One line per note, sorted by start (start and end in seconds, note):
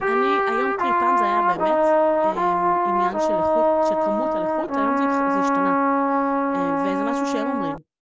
0.00 0.78 G4
0.78 1.56 F4
1.59 2.36 D#4
2.36 3.13 F4
3.13 4.67 D#4
4.67 7.78 C#4